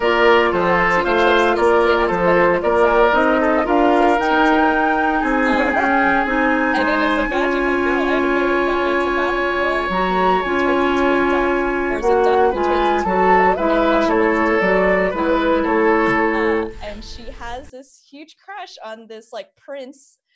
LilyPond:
<<
  \new Staff \with { instrumentName = "flute" } { \time 4/4 \tempo 4 = 115 d''4 c''4 f''4 d''4 | c''4 d''4 dis''4 f''4 | g''2 gis''4 g''4 | gis''1~ |
gis''2. ais''4 | gis''2. fis''4 | gis''4 a''4 e''4 cis''4 | d''4 b'4 cis''2 | }
  \new Staff \with { instrumentName = "oboe" } { \time 4/4 ais'4 a'4 c''4 ais'4 | a'4 ais'4. a'8 ais'4~ | ais'2 gis'2~ | gis'4 c''4 cis''2~ |
cis''1~ | cis''1 | b'4 a'4 b'4 a'4~ | a'4 b'4 a'2 | }
  \new Staff \with { instrumentName = "clarinet" } { \time 4/4 f'1~ | f'2 dis'4 f'4 | dis'2. cis'4 | dis'2 f'2~ |
f'2. fis'4 | f'2. fis'4 | f'4 fis'4 e'2 | fis'4 e'2. | }
  \new Staff \with { instrumentName = "bassoon" } { \time 4/4 ais4 f4 a4 ais4 | f4 ais4 c'4 d'4 | dis'2 c'4 cis'4 | c'4 gis4 cis'2~ |
cis'2. fis4 | cis'2. ais4 | gis4 fis4 gis4 a4 | fis4 gis4 a2 | }
>>